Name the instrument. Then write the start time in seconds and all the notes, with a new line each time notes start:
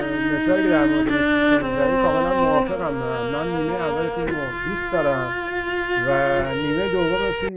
cello
0.00 D#4
1.09 D4
1.61 C4
2.66 A#3
4.30 F4
6.44 A#4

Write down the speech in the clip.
مثالی که در مورد متیشو نیم زدی کاملا موافقم من. من نیمه اول فیلم رو دوست دارم و نیمه دوم فیلم